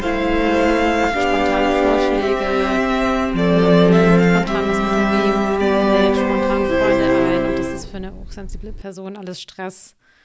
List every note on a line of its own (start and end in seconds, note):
0.00 1.14 A3
0.00 1.13 E4
0.00 1.11 C5
0.00 2.21 F5
1.13 2.21 B3
1.13 2.25 D4
1.13 3.35 G4
2.21 3.32 C4
2.21 5.58 C4
2.21 3.32 E5
3.33 4.44 F3
3.33 4.47 A4
3.33 3.91 D5
3.91 4.17 E5
4.17 4.45 F5
4.45 6.67 G3
4.45 7.80 G4
4.45 5.57 E5
5.58 6.69 B3
5.58 6.15 D5
6.15 7.82 C5
6.68 7.79 C3
6.68 7.80 E4